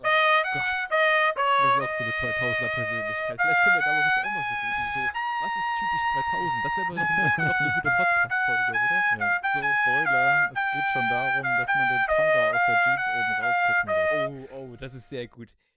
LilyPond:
\new Staff \with { instrumentName = "trumpet" } { \time 4/4 \tempo 4 = 134 dis''4 fis''4 dis''4 cis''4 | dis''2.~ dis''8 f''8~ | f''8 fis''4 gis''2 ais''8~ | ais''2.~ ais''8 gis''8~ |
gis''8 fis''4 f''4 fis''4 gis''8~ | gis''8 f''8 g''8 gis''4 f''4 g''8~ | g''4. f''8 g''4 dis''4 | f''4 fis''4 f''4 dis''4 | }